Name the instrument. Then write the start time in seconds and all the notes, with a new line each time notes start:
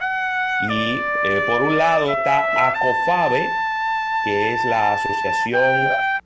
trumpet
0.00 F#5
0.68 D5
2.07 E5
2.74 A5
5.52 G5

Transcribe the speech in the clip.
Y eh, por un lado está ACOFABE, que es la Asociación